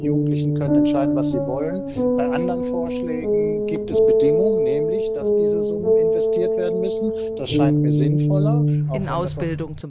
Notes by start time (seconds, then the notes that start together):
0.00 D3
0.67 D4
1.30 C#4
1.96 B3
3.22 G#3
3.91 A3
5.20 G#3
5.83 A3
7.51 D3